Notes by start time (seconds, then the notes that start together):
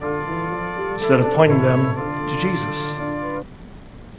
0.00 D3 F4 A4 D5
0.26 E3
0.50 F3
0.76 G3
0.99 A3 E4
1.21 D4
1.44 A2 E4 C#5
1.95 D3 F4 D5
2.98 D4
3.21 B4